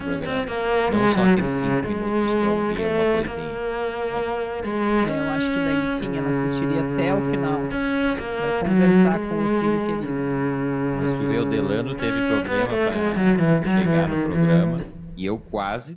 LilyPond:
\new Staff \with { instrumentName = "cello" } { \time 4/4 \tempo 4 = 130 cis'8 c'8 ais4 gis8 fis8 cis4 | gis2 a4 ais4~ | ais2 gis4 cis'4~ | cis'4 cis2.~ |
cis8. cis'4 ais4 fis4 gis16~ | gis4.~ gis16 cis2~ cis16~ | cis2 cis'4 b8 a8 | gis8 fis8 e8 fis8 e8 dis8 e4 | }